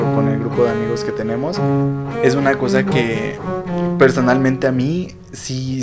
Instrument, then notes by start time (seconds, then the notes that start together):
double bass
0.00 C#3
0.53 G#3
1.57 C#3
2.11 A#3
2.39 G#3
2.63 G3
2.90 D#3
3.12 G#3
3.44 F#3
3.68 F3
4.20 F#3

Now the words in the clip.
o con el grupo de amigos que tenemos es una cosa que personalmente a mí sí,